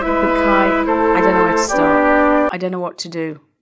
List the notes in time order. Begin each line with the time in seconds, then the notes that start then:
0.00 G#3 E4 B4 E5
0.85 A3 A4 C5
1.67 B3 D4 G4 D5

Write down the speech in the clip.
But cai i don't know where to start I don't know what to do.